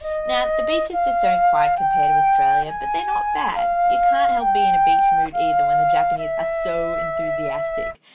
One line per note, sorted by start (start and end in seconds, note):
0.00 0.88 D#5
0.91 1.76 F5
1.76 2.64 G5
2.65 3.53 G#5
3.53 4.39 F5
4.39 5.27 G5
5.32 6.17 F5
6.17 7.94 E5